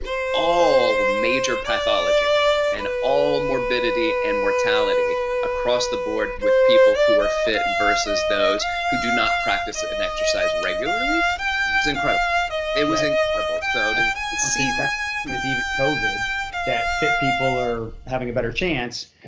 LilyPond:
\new Staff \with { instrumentName = "violin" } { \time 4/4 \tempo 4 = 108 c''2. d''4~ | d''4 b'2.~ | b'2.~ b'8 c''8~ | c''8 d''8 dis''8 f''4 dis''4 f''8~ |
f''4. dis''2 f''8~ | f''8 g''4 f''4 dis''4.~ | dis''8 g''4 gis''2 g''8~ | g''4.~ g''16 f''2~ f''16 | }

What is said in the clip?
all major pathology and all morbidity and mortality across the board with people who are fit versus those who do not practice and exercise regularly it's incredible. It was Yeah. incredible. So to, to see that. with even COVID that fit people are having a better chance.